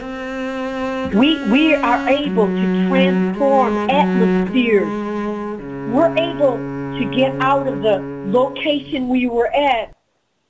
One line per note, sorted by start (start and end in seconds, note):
0.00 1.11 C4
1.13 2.24 C#4
2.24 3.34 F#3
3.34 3.90 G#3
3.91 4.46 F#3
4.48 5.58 G#3
5.58 8.91 C#3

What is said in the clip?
We, we are able to transform atmospheres. We're able to get out of the location we were at